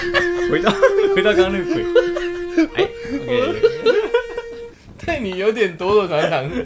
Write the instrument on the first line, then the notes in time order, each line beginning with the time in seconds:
viola
0.01 F4
0.66 G4
1.32 F4
2.68 A#4